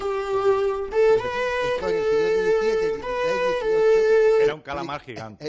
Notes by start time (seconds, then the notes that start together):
0.00 G4
0.92 A4
1.19 B4
1.81 A4
3.02 B4
3.61 A4